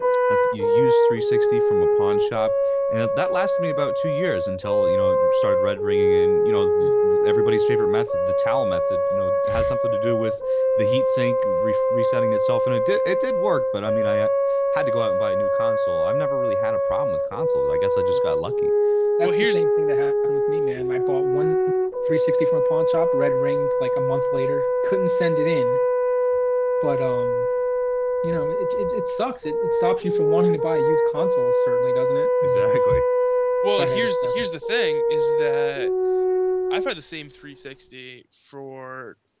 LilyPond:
\new Staff \with { instrumentName = "horn" } { \time 4/4 \tempo 4 = 52 b'8 ais'8 gis'4 cis''2 | c''4 gis'2 cis''4~ | cis''4 c''2. | cis''2. b'4 |
gis'2 fis'4 b'4~ | b'1~ | b'4. ais'8 gis'8 ais'8 b'4~ | b'2 ais'4 fis'4 | }